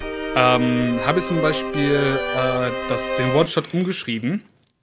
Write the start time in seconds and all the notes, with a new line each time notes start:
0.00 D#4 G4 A#4 D#5
0.86 C4 C5
1.72 B3 D5 G5
2.58 C4 C5 D#5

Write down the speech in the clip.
ähm, habe ich zum Beispiel äh, das, den One-Shot umgeschrieben,